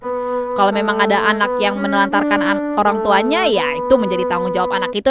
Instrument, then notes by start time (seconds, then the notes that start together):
bassoon
0.02 B3
0.70 A3
1.40 B3
1.75 C#4
2.10 D4
2.84 A3
3.52 B3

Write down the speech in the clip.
kalau memang ada anak yang menelantarkan orang tuanya, ya itu menjadi tanggung jawab anak itu